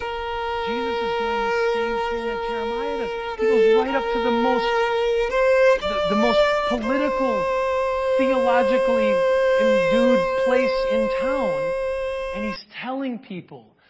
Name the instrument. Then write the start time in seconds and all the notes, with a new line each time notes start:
violin
0.00 A#4
3.37 A4
3.86 A#4
5.30 C5
5.81 D5
6.82 C5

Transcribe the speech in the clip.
Jesus is doing the same thing that Jeremiah does. He goes right up to the most, the, the most political, theologically imbued place in town, and he's telling people